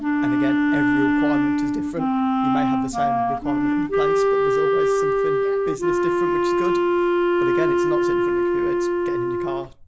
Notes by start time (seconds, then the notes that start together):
0.00 D4
1.94 C4
2.91 A#3
3.41 D4
3.89 G4
5.78 F4